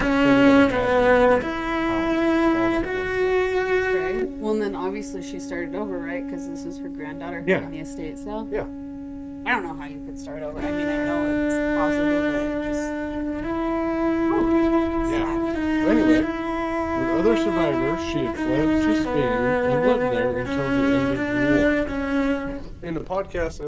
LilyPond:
\new Staff \with { instrumentName = "cello" } { \time 4/4 \tempo 4 = 85 cis'4 b4 e'2 | fis'2 cis'2~ | cis'1~ | cis'2. d'4~ |
d'2. e'4~ | e'2 dis'4 e'4~ | e'2 dis'4 b4~ | b4 cis'4 d'4 cis'4 | }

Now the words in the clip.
can't even imagine, like, how all that was back then. but- Right. Well, and then obviously she started over, right? Because this is her granddaughter Yeah. having the estate sale. Yeah. I don't know how you could start over. I mean, I Right. know it's possible, but just, whew, Yeah. sad. So anyway, with other survivors, she had fled to Spain and lived there until the end of the war. In the podcast I